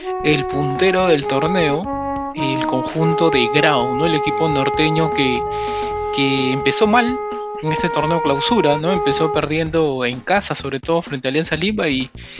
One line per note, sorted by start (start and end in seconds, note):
0.00 1.18 F#4
1.19 1.78 G#4
1.79 2.33 C#4
2.33 2.92 D#4
2.96 7.64 G#4
7.64 8.81 A#4
8.82 9.41 G#4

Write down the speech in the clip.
el puntero del torneo el conjunto de Grau, ¿no? El equipo norteño que, que empezó mal en este torneo clausura, ¿no? Empezó perdiendo en casa, sobre todo frente a Alianza Lima, y,